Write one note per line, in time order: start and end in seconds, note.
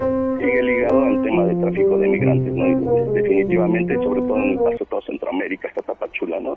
0.00 0.41 C4
0.41 0.85 B3
0.88 1.31 C4
1.31 1.75 F3
1.75 2.19 G3
2.19 2.59 C3
2.59 2.81 C4
2.86 3.06 A#3
3.06 3.26 G#3
3.26 3.47 G3
3.48 3.90 F3
3.90 4.33 B3
4.34 4.56 C4
4.56 4.77 A#3